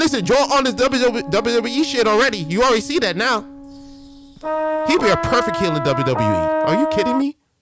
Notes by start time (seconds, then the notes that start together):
0.00 C#4
4.42 D#4
5.00 E4
6.15 D#4